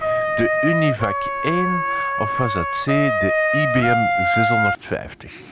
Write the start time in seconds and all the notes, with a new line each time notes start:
0.00 D#5
0.99 C#5
2.87 D#5
3.81 F5